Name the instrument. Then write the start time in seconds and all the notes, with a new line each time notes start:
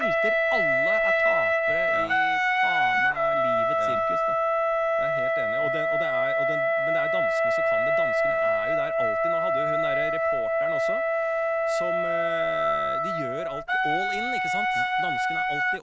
trumpet
0.00 E5
2.09 F#5
3.14 E5
13.67 F#5